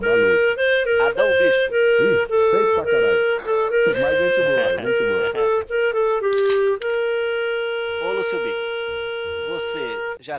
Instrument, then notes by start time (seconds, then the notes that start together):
clarinet
0.01 A#4
0.57 C5
0.85 A#4
1.15 C5
1.70 A#4
2.28 A4
2.83 A#4
3.44 A4
3.70 A#4
3.93 C5
4.82 A#4
5.34 A4
5.69 A#4
5.93 A4
6.21 G4
6.80 A#4